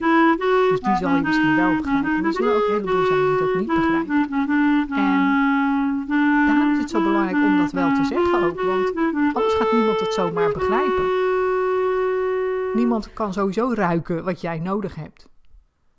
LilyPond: \new Staff \with { instrumentName = "clarinet" } { \time 4/4 \tempo 4 = 148 e'4 fis'4 b8 cis'8 dis'4~ | dis'8 cis'8 dis'8 e'16 fis'16 gis'4 fis'4~ | fis'4 e'4 d'8 cis'8 d'4 | cis'2. d'4~ |
d'4 e'4 d'4 cis'4 | f'4 fis'4 e'8 d'8 a'4~ | a'4. gis'8 fis'2~ | fis'1 | }